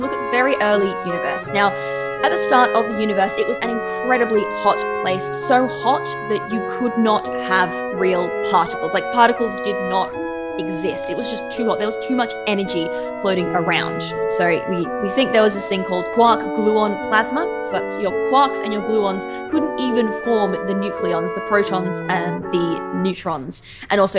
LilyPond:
<<
  \new Staff \with { instrumentName = "trumpet" } { \time 4/4 \tempo 4 = 83 cis''4. dis''8 e''4 dis''4 | e''4 dis''4 c''4 cis''4~ | cis''2 dis''4 e''4 | fis''4 dis''4 gis''2 |
fis''2 e''2~ | e''8 d''4 e''4 fis''4.~ | fis''8 e''4. fis''4 d''4~ | d''4 cis''4 b'4 a'4 | }
  \new Staff \with { instrumentName = "horn" } { \time 4/4 gis'4 ais'8 c''8 cis''4 c''4 | cis''4 a'4 gis'2~ | gis'4 ais'4 b'2 | cis''4 b'2 cis''4~ |
cis''4. b'2 cis''8~ | cis''8 b'4 a'2 b'8~ | b'4 a'8 g'8 fis'2 | b'4. a'4 gis'8 fis'4 | }
  \new Staff \with { instrumentName = "trombone" } { \time 4/4 f'4 fis'4 gis'2~ | gis'4 fis'4 dis'8 fis'4 f'16 dis'16 | f'4 fis'2 gis'4 | fis'2 e'2~ |
e'4. dis'4 gis'4 a'8~ | a'8 fis'4 e'4 d'4.~ | d'4 cis'2 d'4 | e'2~ e'8 d'8 cis'4 | }
  \new Staff \with { instrumentName = "tuba" } { \time 4/4 cis'4 fis4 cis4 gis4 | cis'4 fis4 gis4 cis4~ | cis4 fis4 b4 ais8 gis8 | ais4 b4 e'8 dis'8 cis'8 b8 |
a4. b4 e4 a8~ | a8 b4 cis'4 d'8 cis'8 b8 | a8 g8 a4 ais4 b8 a8 | gis4 a4 e4 fis4 | }
>>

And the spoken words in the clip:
look at the very early universe. Now at the start of the universe, it was an incredibly hot place, so hot that you could not have real particles. Like particles did not exist. It was just too hot. There was too much energy floating around. So we we think there was this thing called quark gluon plasma. So that's your quarks and your gluons couldn't even form the nucleons, the protons and the neutrons, and also